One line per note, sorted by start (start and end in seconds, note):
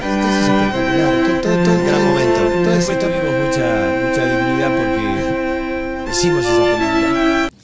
0.00 0.71 G3
0.00 0.73 D4
0.00 0.72 B4
0.00 1.43 G5
0.71 1.43 C4
0.71 1.42 E4
0.71 6.43 C5
1.42 1.79 F3
1.42 2.85 F4
1.42 2.86 A5
1.81 2.15 G3
2.15 2.51 A3
2.53 2.85 F3
2.85 6.06 C4
2.85 6.11 E4
2.85 6.06 G5
6.06 6.78 F4
6.06 6.77 F4
6.06 7.13 A5
6.43 6.79 D5
6.77 7.49 C#4
6.77 7.49 E4
6.77 7.49 E5
7.14 7.49 G5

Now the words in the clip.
Es- eso es espectacular. Todo, todo, todo- un gran todo- momento. Y después etapa- tuvimos mucha, mucha dignidad porque hicimos esa película.